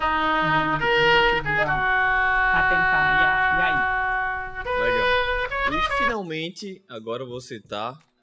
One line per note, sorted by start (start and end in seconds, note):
0.00 0.79 D#4
0.79 1.41 A#4
1.44 1.65 G#4
1.66 4.65 F#4
4.65 5.48 B4
5.50 5.70 C#5
5.70 5.89 D#5
5.89 6.10 C#5